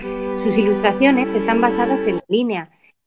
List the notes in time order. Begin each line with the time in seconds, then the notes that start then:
0.00 G3 B3 G4 B4
1.08 C#4 E4 A4